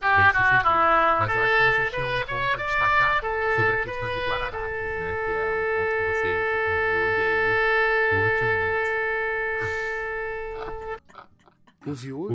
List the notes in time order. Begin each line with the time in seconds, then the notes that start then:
0.01 G4
0.33 F#4
0.63 E4
1.27 A4
1.92 B4
2.27 C#5
2.57 D5
3.22 A4
3.87 B4
4.52 A4